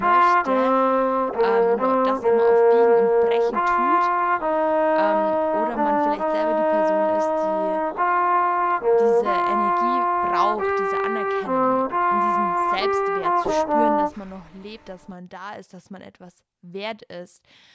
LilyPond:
\new Staff \with { instrumentName = "trombone" } { \time 4/4 \tempo 4 = 136 f'4 c'2 ais4 | c'4 ais2. | f'2 dis'2~ | dis'4 d'4 dis'2~ |
dis'2 f'2 | ais4 f'2. | g'2 c'4 f'4~ | f'4 g'4 f'8 dis'8 d'4 | }